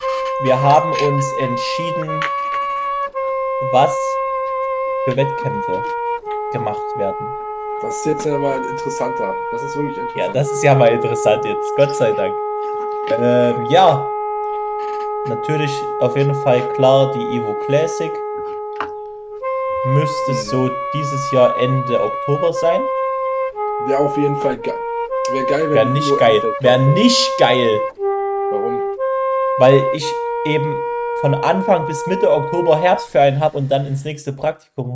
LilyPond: \new Staff \with { instrumentName = "saxophone" } { \time 4/4 \tempo 4 = 58 c''2 cis''4 c''4~ | c''4 ais'4 gis'2 | ais'2 gis'2~ | gis'1~ |
gis'2~ gis'8. c''4 cis''16~ | cis''4.~ cis''16 c''4 gis'4 ais'16~ | ais'16 c''8 cis''4 c''4~ c''16 g'4 | c''4 ais'2. | }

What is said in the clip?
wir haben uns entschieden, was für Wettkämpfe gemacht werden. Das ist jetzt ja mal interessanter. Das ist wirklich interessant. Ja, das ist ja mal interessant jetzt. Gott sei Dank. Ähm, ja, natürlich auf jeden Fall klar die Evo Classic. Müsste hm. so dieses Jahr Ende Oktober sein. Wäre auf jeden Fall geil. Wäre geil, wenn Wäre nicht geil. Wäre nicht geil. Warum? Weil ich eben von Anfang bis Mitte Oktober Herbstferien habe und dann ins nächste Praktikum